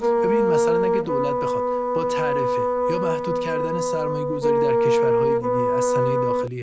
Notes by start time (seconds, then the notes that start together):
0.00 A#3
1.05 B3
4.41 A#3
5.41 B3